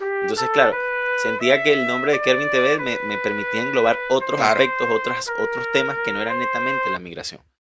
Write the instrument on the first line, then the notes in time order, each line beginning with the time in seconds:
trumpet
0.00 G4
0.36 A4
0.71 B4
1.40 E5
2.11 D5
2.78 B4
4.20 C5
5.26 A#4
6.28 C5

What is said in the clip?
Entonces, claro, sentía que el nombre de Kervin TV me, me permitía englobar otros Claro. aspectos, otras, otros temas que no eran netamente la migración.